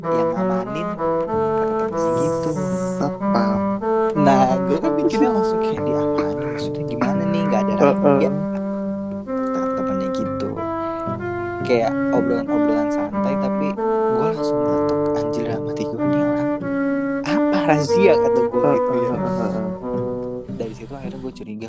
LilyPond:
\new Staff \with { instrumentName = "bassoon" } { \time 4/4 \tempo 4 = 94 e8 fis8 gis8 e8 a4 e4 | fis4 g4 a8 g8 fis8 d8 | a4 d2 g4~ | g2~ g8 c'4.~ |
c'8 e'4 f'4 cis'4 d'8~ | d'8 g4 a4 d4.~ | d4 d'4 cis'4 d'4 | ais4 b4 fis4 b,4 | }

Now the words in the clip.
yang ngamanin kata temennya gitu. Nah gue kan mikirnya langsung kayak diamanin maksudnya gimana nih? Nggak ada Uh, rahasia uh. kata temennya gitu. Kayak obrolan-obrolan santai tapi gue langsung meletuk anjir dalam hati gue nih orang apa razia kata gue Uh, gitu ya. uh, uh, dari situ akhirnya gue curiga